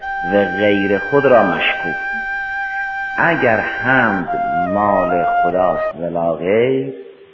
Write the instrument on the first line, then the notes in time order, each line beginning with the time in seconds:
flute
0.00 G5
4.25 F5
4.66 D#5
5.09 F5
5.51 D#5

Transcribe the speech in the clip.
و غیر خود را مشکور اگر حمد مال خداست ولا غیر